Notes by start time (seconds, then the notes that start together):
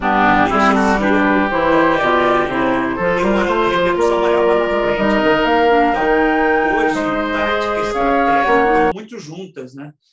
0.00 G2 B3 D4 G4
0.49 G3 C4 E4
0.73 F#4 A4
0.99 D4 G4 B4
1.50 E3 E4 C5
1.97 B2 F4 D5
2.47 C3 E4 C5
2.95 F3 F4 A4
3.22 G3 A#4
3.45 A3 C5
3.71 F3
3.96 A#3 A#4 D5
4.70 G#3
4.96 G3 D#4 D#5
5.23 D#3
5.44 A#3 F5
5.69 D4
5.94 D#3 D#4 G5
6.93 G#3 C5 D#5
7.46 G#4
7.93 C#4 C#5 F5
8.42 A#3 C#4 F#5
8.65 D#4